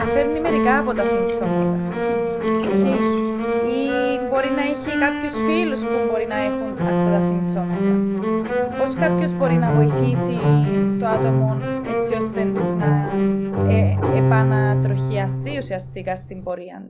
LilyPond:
\new Staff \with { instrumentName = "double bass" } { \time 4/4 \tempo 4 = 124 ais4 a4 ais4 f4 | ais4 a8 g8 a4 ais4 | b4 c'4 d'4 a4 | ais4 c'4 f2 |
g4 a8 b8 c'8 f4 e8 | d8 c8 f8 d8 g4 c4 | c'8 ais8 a8 g8 f8 d8 g4 | g,4 c2. | }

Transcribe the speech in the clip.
να φέρνει μερικά από τα συμπτώματα. Okay. Ή μπορεί να έχει κάποιους φίλους που μπορεί να έχουν αυτά τα συμπτώματα. Πώς κάποιος μπορεί να βοηθήσει το άτομο έτσι ώστε να ε, επανατροχιαστεί ουσιαστικά στην πορεία